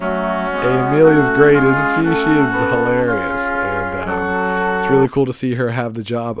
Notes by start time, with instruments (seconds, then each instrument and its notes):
0.00 bassoon F#3, clarinet A3, oboe C#4, flute F#4
0.51 bassoon G#3, clarinet B3
1.01 bassoon A3, clarinet C#4, oboe F#4
1.51 bassoon G#3, oboe F4, flute G#4
2.03 bassoon A3, oboe F#4, flute A4
2.51 bassoon B3
3.06 bassoon C#4, oboe F4, flute G#4
4.05 bassoon F#3, oboe F#4, flute A4